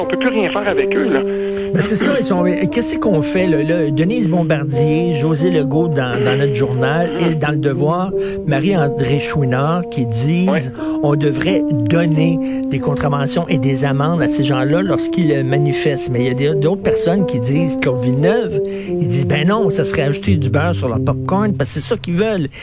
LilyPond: \new Staff \with { instrumentName = "tuba" } { \time 4/4 \tempo 4 = 89 c'4 g2 c'8 d'8 | dis'8 d'8 dis'4 dis4 ais4 | c'8 ais8 gis4 ais4 dis8 f8 | g8 dis8 ais2. |
dis'4 d'4 c'4 b4 | c'4 d'4 e'4 f'4 | b8 g8 a8 b8 c'8 b8 a8 g8 | f4 g4 g,4 c4 | }